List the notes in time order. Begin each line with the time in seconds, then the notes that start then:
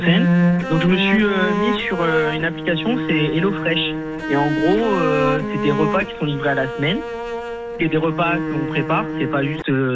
0.00 F3
0.62 C4
0.89 G3
1.20 G#3
1.79 A#3
2.41 D#3
4.19 D#4
4.80 C4
5.40 G#3
6.02 A#3
7.79 D#3